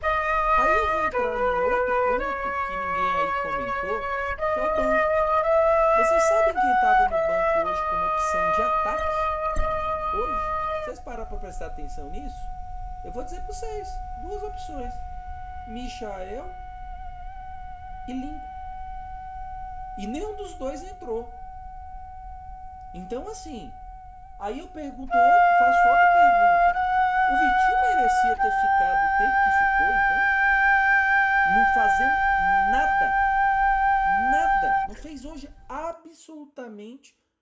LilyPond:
\new Staff \with { instrumentName = "flute" } { \time 4/4 \tempo 4 = 55 dis''4 b'4 cis''2 | dis''4 e''4 fis''8 e''8 dis''4~ | dis''2 fis''2~ | fis''1~ |
fis''1~ | fis''2. f''4~ | f''8 fis''4. g''2~ | g''1 | }